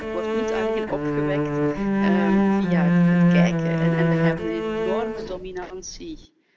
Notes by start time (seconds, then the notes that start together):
0.00 A3
0.90 D3
1.75 G3
2.63 F3
3.50 E3
4.38 A3